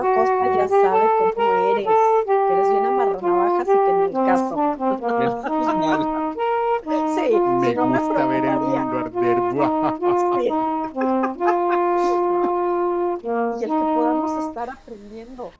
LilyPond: \new Staff \with { instrumentName = "saxophone" } { \time 4/4 \tempo 4 = 132 fis'4. g'8 a'4 ais'4 | a'4 g'2 f'4 | g'4 c'4 d'8 c'8 ais4 | dis'2 ais'4 dis'4 |
f'4 dis'2. | f'4 dis'4 f'4 dis'4 | c'4 f'2.~ | f'4 ais4 dis'2 | }